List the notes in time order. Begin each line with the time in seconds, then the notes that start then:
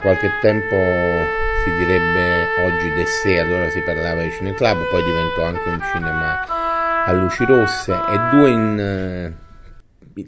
0.00 G#4
0.46 A4
4.63 B4
5.54 A4
5.80 G4
6.00 F#4
6.47 E4
7.37 F#4
7.88 E4